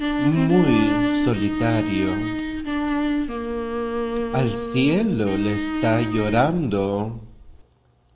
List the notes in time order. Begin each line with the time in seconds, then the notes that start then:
0.00 D4
0.34 C4
0.49 D4
1.32 D#4
2.64 D4
3.28 A#3
5.25 D#4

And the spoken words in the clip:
muy solitario. Al cielo le está llorando